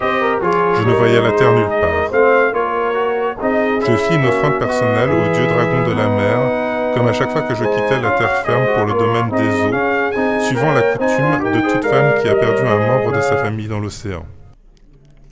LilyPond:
<<
  \new Staff \with { instrumentName = "trumpet" } { \time 4/4 \tempo 4 = 142 dis''4 cis''2 c''4 | dis''4 f''4 cis''2 | dis''4 e''2 dis''4 | e''2 fis''2~ |
fis''2 gis''4 f''4 | dis''4 cis''4 dis''4 f''4 | gis''4 g''4 gis''4 g''4 | f''4 dis''2 f''4 | }
  \new Staff \with { instrumentName = "horn" } { \time 4/4 c''8 ais'8 gis'4 ais'4 gis'4~ | gis'8 ais'8 c''4 ais'2 | gis'2 fis'4 b'4~ | b'1~ |
b'2 c''4 cis''4 | c''4 ais'4 gis'2~ | gis'4 cis''4 c''4 ais'8 c''8 | d''4 dis''8 cis''8 c''4 cis''4 | }
  \new Staff \with { instrumentName = "trombone" } { \time 4/4 g'4 f'4 dis'2~ | dis'4 c'4 f'4 fis'4 | dis'4 e'4 cis'4 fis'4 | gis'2 dis'2~ |
dis'2. f'8 fis'8 | gis'8 fis'8 f'4 dis'4 cis'4 | dis'4 ais'4 dis'8 f'8 g'8 gis'8 | ais'2 gis'2 | }
  \new Staff \with { instrumentName = "tuba" } { \time 4/4 c'4 f4 g4 gis4~ | gis4 a4 ais2 | c'4 cis'4 ais4 b4 | e2 b2~ |
b2 gis4 cis'4 | gis4 ais4 c'4 cis'4 | c'4 ais4 c'8 d'8 dis'4 | gis4 g4 gis4 cis4 | }
>>